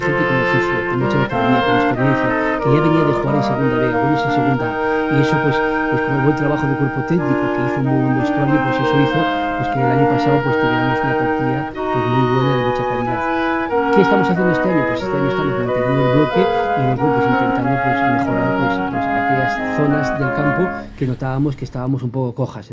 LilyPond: <<
  \new Staff \with { instrumentName = "flute" } { \time 4/4 \tempo 4 = 92 c''2 f''4 dis''4 | d''4 dis''4 f''4 g''4~ | g''2. gis''4 | g''2 f''2 |
g''2 ais''4 gis''4~ | gis''4 fis''4 dis''4 cis''4 | dis''4 f''4 fis''4 f''4 | dis''8 f''16 fis''16 f''4 dis''4 cis''4 | }
  \new Staff \with { instrumentName = "oboe" } { \time 4/4 a'4. ais'8 c''4 g'8 a'8 | ais'1~ | ais'1~ | ais'4 c''2 ais'4~ |
ais'2 dis''2 | b'4 ais'4 fis'8 gis'8 ais'4 | b'2 ais'4 gis'4 | ais'4 gis'4. fis'8 f'4 | }
  \new Staff \with { instrumentName = "clarinet" } { \time 4/4 f'2 c'8 d'8 dis'4 | f'4 ais8 dis'4 d'8 dis'4~ | dis'2. f'4 | dis'2. d'4 |
dis'2 fis'2 | e'4 cis'4 dis'8 e'8 fis'4~ | fis'4 gis'4 cis'2~ | cis'2 c'4 gis4 | }
  \new Staff \with { instrumentName = "bassoon" } { \time 4/4 f4. g8 a8 ais8 c'4 | ais8 gis8 g8 dis8 ais4 dis4~ | dis2. d'4 | dis'8 d'8 c'8 ais8 gis4 ais4 |
dis2 dis'4 b4 | e'4 ais4 b4 fis4 | b4 ais8 gis8 ais8 c'8 cis'4 | fis4 gis4 gis,4 cis4 | }
>>